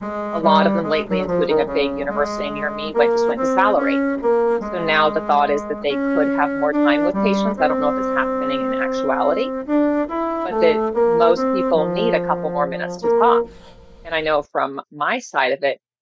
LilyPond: \new Staff \with { instrumentName = "bassoon" } { \time 4/4 \tempo 4 = 143 gis4 g4 gis8 fis8 f8 dis8 | cis4 gis2 ais4 | c'4 cis'4 ais4 gis4~ | gis2 cis'2 |
d'4 g4 c'2~ | c'2. d'4 | e'4 a4 ais4 c'4 | f2. ais4 | }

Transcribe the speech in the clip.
A lot of them lately, including a big university near me, went just went to salary. So now the thought is that they could have more time with patients. I don't know if it's happening in actuality, but that most people need a couple more minutes to talk. And I know from my side of it,